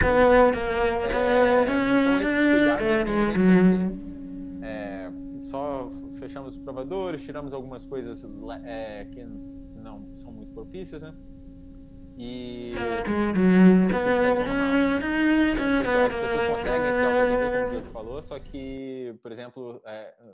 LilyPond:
\new Staff \with { instrumentName = "cello" } { \time 4/4 \tempo 4 = 108 b4 ais4 b4 cis'4 | d'4 a8 gis8 fis4 cis'4~ | cis'1~ | cis'1~ |
cis'1~ | cis'2. ais8 gis8 | fis4 b4 cis'4 dis'4 | cis'8 b8 ais4 b2 | }